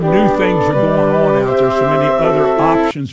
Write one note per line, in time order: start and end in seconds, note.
0.00 0.74 B3
0.00 0.74 D4
0.00 0.37 G4
0.00 1.47 D5
0.39 0.71 A4
0.71 1.47 G3
0.71 2.20 G4
0.71 1.44 B4
1.46 2.91 C4
1.46 2.19 C5
1.46 2.91 E5
2.20 2.56 F#4
2.20 2.91 A4
2.56 2.91 E4